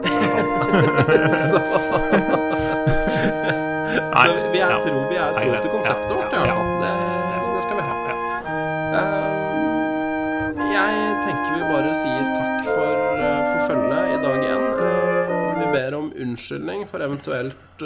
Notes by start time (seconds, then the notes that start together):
0.00 D4 F4 A#4 F5
1.05 D#4 G5
3.17 D#3
4.21 G#3 C5 G#5
6.31 F3 F4
7.39 A#3 A#4
8.42 D#3 D#4 G5
9.48 D#4
10.54 D4 F4 G#5
11.59 D#4 G5
12.14 C4 D#5
12.63 A3 C5 F5
13.18 B3 D4 D5
13.70 C4 D#4 D#5
14.23 G4 C5
14.76 F3 G#4 D5
15.27 D4 B4 D#5
15.55 A4 F5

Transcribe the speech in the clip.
Det er sant. Nei, Så vi er ja. tro, vi er tro til konseptet Ja, vårt, i hvert ja. fall. Det, Det skal vi ha. Ja, Ehm, jeg tenker vi bare sier takk for, eh, for følget i dag igjen. Eh, vi ber om unnskyldning for eventuelt